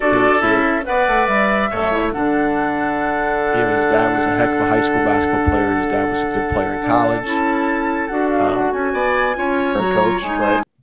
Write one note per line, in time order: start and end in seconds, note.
0.00 0.41 D4
0.00 0.39 F#4
0.00 0.84 A4
0.00 0.40 D5
0.39 0.83 C#4
0.39 0.81 E4
0.39 0.83 E5
0.83 1.07 B3
0.83 1.68 B4
0.83 1.70 D5
0.83 1.26 F#5
1.07 1.27 A3
1.26 1.70 G3
1.26 2.11 E5
1.70 2.15 A3
1.70 1.91 A4
1.70 2.12 C#5
1.91 2.12 E4
2.11 6.81 D3
2.11 7.23 D4
2.11 8.93 A4
2.11 7.22 F#5
6.81 7.23 D4
7.22 8.08 C#4
7.22 8.09 E4
7.22 8.07 A5
8.07 8.73 D4
8.07 9.34 F#4
8.07 8.28 F#5
8.29 8.50 F5
8.53 8.72 F#5
8.72 8.93 C#4
8.72 9.77 G#5
8.93 9.35 B3
8.93 9.36 D5
9.34 9.78 C#4
9.34 9.77 F4
9.34 10.40 C#5
9.77 10.21 F#3
9.77 9.98 F#4
9.77 10.19 A#5
10.00 10.21 F4
10.22 10.63 G#3
10.22 10.63 D#4
10.22 10.63 G#5
10.40 10.61 C5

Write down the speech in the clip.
thin kid. Um, you know, his dad was a heck of a high school basketball player. His dad was a good player in college. Um, current coach, right?